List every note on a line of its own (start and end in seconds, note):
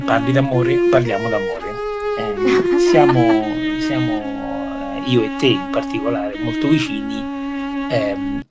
0.00 0.51 C#4
0.53 1.04 F4
1.04 1.57 A#4
1.60 2.37 G#4
2.37 2.62 F#4
2.62 3.14 F4
3.14 3.41 E4
3.41 4.20 D#4
4.21 6.31 C#4
6.33 6.85 D#4
6.85 8.42 C#4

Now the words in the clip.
parli d'amore, parliamo d'amore. Eh, siamo, siamo eh, io e te in particolare molto vicini ehm,